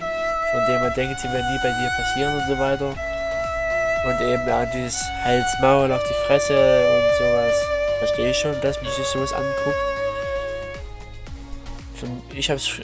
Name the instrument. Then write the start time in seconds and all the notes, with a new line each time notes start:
violin
0.00 E5
0.97 F#5
2.96 E5
4.92 F#5
5.89 D5
8.84 C#5